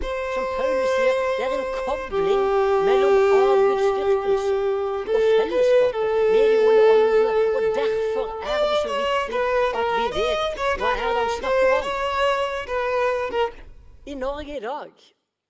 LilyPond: \new Staff \with { instrumentName = "violin" } { \time 4/4 \tempo 4 = 142 c''1~ | c''4 g'2.~ | g'1 | a'4 b'4 a'2~ |
a'1 | d''4 cis''4 b'4 ais'4 | dis''4 cis''8 b'8 ais'4 c''4 | cis''2 b'4. ais'8 | }